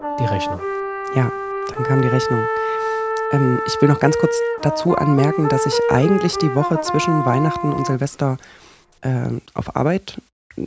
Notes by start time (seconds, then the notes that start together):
0.00 D4
0.58 G4
1.75 A4
4.01 A#4
4.58 D#4
4.89 F4
5.16 G4
5.43 A4
5.71 A#4
6.01 G#4
6.32 G4
6.59 F4
6.73 D#4
6.84 F4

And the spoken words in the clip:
die Rechnung. Ja, dann kam die Rechnung. Ähm, ich will noch ganz kurz dazu anmerken, dass ich eigentlich die Woche zwischen Weihnachten und Silvester äh, auf Arbeit